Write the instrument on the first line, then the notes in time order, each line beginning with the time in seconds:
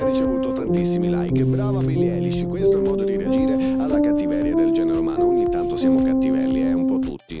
tuba
0.00 C4
0.67 F3
1.29 C3
1.94 F3
2.60 G3
3.24 C4
3.89 D4
4.51 E4
5.16 F4
5.80 C4